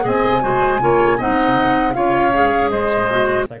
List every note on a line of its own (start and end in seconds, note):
0.00 0.38 G#4
0.00 0.42 D#5
0.06 0.43 C4
0.06 1.20 G#5
0.41 0.81 G#3
0.41 0.79 F#4
0.41 0.80 C5
0.80 1.19 A#3
0.80 1.18 F4
0.80 1.17 C#5
1.17 1.94 C4
1.17 1.93 D#4
1.17 1.93 D#5
1.17 1.93 F#5
1.93 2.72 C#4
1.93 2.31 F4
1.93 2.70 C#5
1.93 2.69 F5
2.32 3.08 G#4
2.69 3.46 G#3
2.69 3.46 C5
2.69 3.45 D#5
3.10 3.46 F#4